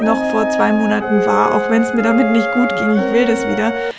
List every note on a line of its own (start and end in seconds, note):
0.00 1.02 C4
0.00 0.99 D#4
0.00 0.98 D#5
0.00 1.00 G#5
0.99 1.97 G#3
0.99 2.95 G#4
0.99 1.98 C5
0.99 1.97 F#5
1.97 2.96 C#4
1.97 3.91 C#5
1.97 2.95 F5
2.95 3.46 C4
2.95 3.91 A#4
2.95 3.91 F#5
3.48 3.91 A#3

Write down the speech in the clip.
noch vor zwei Monaten war, auch wenn es mir damit nicht gut ging, ich will das wieder,